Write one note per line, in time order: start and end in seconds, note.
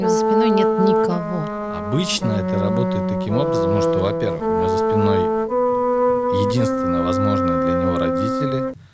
0.00 1.08 A3
1.08 2.17 G#3
2.20 3.27 F#3
3.27 4.36 E3
4.39 5.47 A3
5.47 6.55 B3
6.55 8.73 C4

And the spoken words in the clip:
него за спиной нет никого. Обычно это работает таким образом, ну что, во-первых, у него за спиной единственное возможное для него родители–